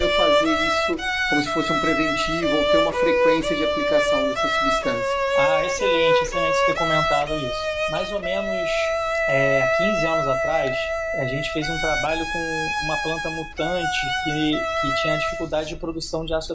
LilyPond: \new Staff \with { instrumentName = "violin" } { \time 4/4 \tempo 4 = 124 d''4 e''4 fis''4 e''4~ | e''4 d''4 b'4 d''4~ | d''4 e''4 cis''2 | b'4 cis''4 e''4 dis''4~ |
dis''4 e''2.~ | e''1 | fis''4 gis''2. | fis''2 e''2 | }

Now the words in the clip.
eu fazer isso como se fosse um preventivo ou ter uma frequência de aplicação dessa substância? Ah, excelente, excelente ter comentado isso. Mais ou menos é, há 15 anos atrás, a gente fez um trabalho com uma planta mutante que, que tinha dificuldade de produção de ácido